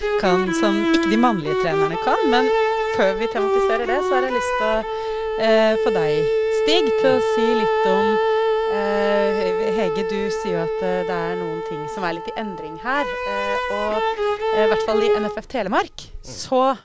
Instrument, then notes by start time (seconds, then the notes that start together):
violin
0.00 G#4
0.23 F#4
0.46 E4
1.45 F#4
1.70 G4
1.91 A4
3.35 G4
3.85 F#4
4.29 B4
4.81 A4
12.94 B4
13.92 A4
14.16 G#4
14.39 A4
14.90 G#4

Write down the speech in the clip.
kan som ikke de mannlige trenerne kan? Men før vi tematiserer det, så har jeg lyst til å eh, få deg, Stig, til å si litt om eh, Hege, du sier jo at eh, det er noen ting som er litt i endring her. Eh, og eh, i hvert fall i NFF Telemark mm. så